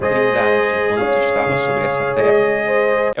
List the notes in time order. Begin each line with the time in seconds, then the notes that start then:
0.00 G#3 G#4 C5 D#5
0.96 C#4 C#5 F5
1.46 C#3
2.17 G#3 D#5
2.66 C5